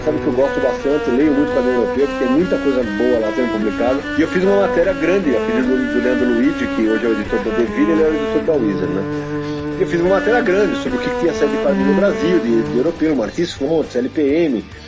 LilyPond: \new Staff \with { instrumentName = "cello" } { \time 4/4 \tempo 4 = 149 b,4 b4 ais4 b4~ | b4 c'4 cis'4 dis'4 | e'4 cis'4 d'8 cis'8 b4 | cis'4 a4 d'2 |
cis'4 d'8 cis'8 b8 a8 gis4 | a4 d2.~ | d4 d'4 cis'4 b4 | a4 g4 a4 d4 | }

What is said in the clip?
sabe que eu gosto bastante, eu leio muito quadrinho europeu, que tem muita coisa boa lá sendo publicada. E eu fiz uma matéria grande, a pedido do, Leandro Luigi, que hoje é o editor da Devir, ele é o editor da Wizard, né? E eu fiz uma matéria grande sobre o que, que tinha saído de quadrinho no Brasil, de, de europeu, Martins Fontes, LPM.